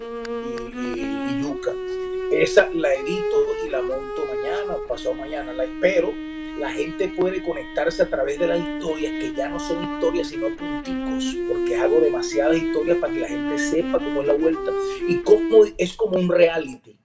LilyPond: \new Staff \with { instrumentName = "viola" } { \time 4/4 \tempo 4 = 122 ais4. b8 cis'4 fis'4~ | fis'2 gis'4 a'8 fis'8 | gis'2 dis'2~ | dis'1~ |
dis'4 d'4 dis'4 d'4~ | d'4 e'8 d'8 c'4 f'4~ | f'4 e'4 f'8 e'8 d'4 | c'8 d'8 e'16 f'16 g'4 f'8 e'4 | }